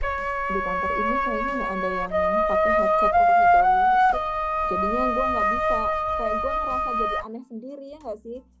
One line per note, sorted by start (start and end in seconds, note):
0.01 2.08 C#5
2.10 3.11 D#5
3.11 3.62 F5
3.62 4.12 F#5
4.12 7.22 D#5